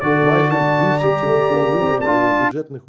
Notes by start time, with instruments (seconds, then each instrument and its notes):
0.00 tuba D3, trombone F#4, horn A4, trumpet D5
0.50 horn D5, trumpet A5
0.98 tuba G3, trombone G4, trumpet A#5
1.25 tuba A3
1.52 tuba A#3
1.80 tuba C4
2.00 tuba D4, trombone F4, trumpet A5